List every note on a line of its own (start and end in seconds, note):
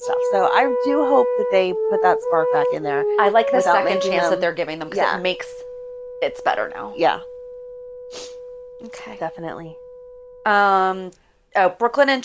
0.00 1.67 B4
1.68 2.21 A4
2.21 2.77 B4
2.80 3.33 G#4
3.33 4.44 C#5
4.44 11.11 B4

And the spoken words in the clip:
stuff. So I do hope that they put that spark back in there. I like the second chance that they're giving them because Yeah. it makes it's better now. Yeah, Okay. definitely. Um. Oh, Brook Lynn and